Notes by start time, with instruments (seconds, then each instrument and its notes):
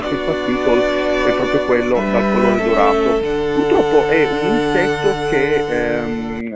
0.00 cello B3, viola D4, violin F#4 D5
1.94 cello G3, violin B4 E5
2.57 cello A3, viola C#4, violin A4
3.21 cello D3, viola D4, violin F#5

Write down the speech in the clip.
Christmas Beetle è proprio quello dal colore dorato. Purtroppo è un insetto che ehm,